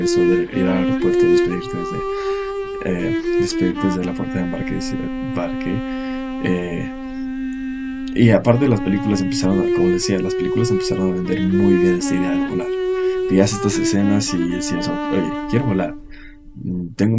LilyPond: \new Staff \with { instrumentName = "viola" } { \time 4/4 \tempo 4 = 120 f'4 c'4 f'4 g'4~ | g'2 e'8 f'8 e'8 d'8 | c'1~ | c'1~ |
c'4 cis'2 f'4 | fis'2~ fis'8 dis'8 f'4 | cis'4 fis'2 g'8 e'8 | cis'8 d'16 e'16 d'2. | }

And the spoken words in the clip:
eso, de ir al aeropuerto, despedirte desde, eh, despedirte desde la puerta de embarque, embarque, eh, y aparte las películas empezaron, a- como les decía, las películas empezaron a vender muy bien esta idea de volar. Veías estas escenas y decías, "Ok, oye, quiero volar. Mm, Tengo,